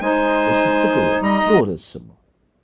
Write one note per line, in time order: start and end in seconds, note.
0.00 1.20 G#3
0.00 1.61 D#4
0.00 1.23 C5
0.00 1.22 G#5
1.20 1.40 G3
1.20 1.61 D#5
1.20 1.61 A#5
1.45 1.61 G#3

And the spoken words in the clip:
而是这个人做了什么，